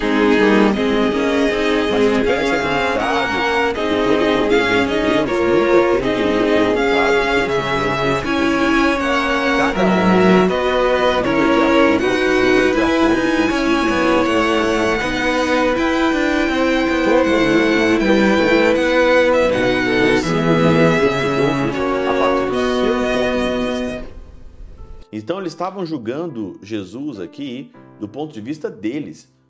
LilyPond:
<<
  \new Staff \with { instrumentName = "violin" } { \time 4/4 \tempo 4 = 80 gis'4 dis''2 f''4 | fis''4 dis''4 f''8 dis''8 cis''4 | dis''4 f''4 e''4 gis''4 | fis''4 e''4 dis''4 cis''4 |
fis''4 gis''2 fis''4~ | fis''4 g''2 fis''4 | g''4 fis''8. e''16 fis''4 e''4~ | e''4 cis''4 dis''2 | }
  \new Staff \with { instrumentName = "violin" } { \time 4/4 dis'4 gis'2. | ais'4 gis'2 ais'4 | gis'2. cis''4~ | cis''4 ais'4 b'4 ais'4 |
b'2 cis''2 | b'2 c''2 | b'2~ b'8 a'8 gis'4~ | gis'4 fis'2. | }
  \new Staff \with { instrumentName = "viola" } { \time 4/4 c'8 ais8 c'8 cis'8 dis'8 c'8 cis'4~ | cis'4 dis'4 cis'8 dis'8 f'4 | dis'4 cis'2 e'4 | cis'4 fis'2 e'4 |
fis'4 e'2. | dis'4 e'2.~ | e'2 dis'4 b4 | cis'2 b2 | }
  \new Staff \with { instrumentName = "cello" } { \time 4/4 gis8 g8 gis8 ais8 c'8 gis8 cis'8 c'8 | ais4 c'4 cis'4 ais4 | c'4 cis'4 cis4 cis'4 | ais4 fis4 b4 cis'4 |
dis'4 e'8 dis'8 cis'8 b8 a4 | b4 e'8 d'8 c'8 b8 a4 | g8 a8 b4 b,4 e4 | cis4 ais4 b2 | }
>>